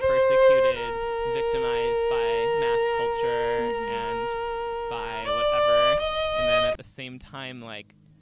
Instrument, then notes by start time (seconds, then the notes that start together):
violin
0.00 C5
0.75 A#4
5.24 D5
5.99 D#5